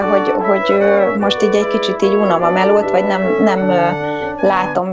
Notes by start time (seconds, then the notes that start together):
0.00 D4 F#4 A4 D5
0.40 C#4 E4 E5
0.59 B4
0.77 A#3 C#4 C#5 F#5
0.99 E5
1.19 B3 F#4 B4 D5
1.37 A3
1.57 G#3 E4
2.00 A#3 F#4 C#5
2.40 B3 D4 D5
2.59 A3
2.79 G3 B4 E5
3.20 A3 C#4 A4
3.56 D3 D4 F#5
3.99 D4
4.21 C#4
4.37 B3 B4 G#5